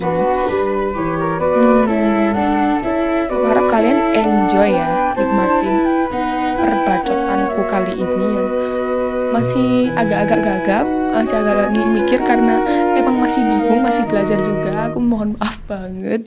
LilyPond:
<<
  \new Staff \with { instrumentName = "flute" } { \time 4/4 \tempo 4 = 128 b'2 cis''4 d''4 | e''4 fis''4 e''4 d''4 | e''4 fis''4 g''4 a''4~ | a''8 g''8 fis''4 g''4 fis''4 |
e''4 dis''2.~ | dis''4 gis''2 fis''4 | gis''2 fis''4 f''4 | fis''4 f''4 dis''2 | }
  \new Staff \with { instrumentName = "flute" } { \time 4/4 fis'4 b'4. ais'8 b'4 | a'2. b'4 | a'2 b'4 c''4 | b'2. cis''4~ |
cis''4 b'2.~ | b'1 | dis''4 cis''8 b'8 ais'2~ | ais'1 | }
  \new Staff \with { instrumentName = "viola" } { \time 4/4 d'2 g'4 fis'4 | e'4 d'4 e'4 fis'4 | e'4 d'2 e'4~ | e'4 dis'4 e'4 cis'4 |
fis'1~ | fis'4 e'2 fis'4~ | fis'4 f'4 fis'4 f'4 | dis'4. d'8 fis'2 | }
  \new Staff \with { instrumentName = "tuba" } { \time 4/4 b4 g4 e4 b4 | cis'4 d'4 cis'4 b4 | cis'4 d'4 b4 c'8 d'8 | e'4 b4 e'4 ais4~ |
ais4 b2. | b,4 e4 e'4 dis'4 | cis'8 b8 cis'4 dis'4 d'4 | dis'4 ais4 dis2 | }
>>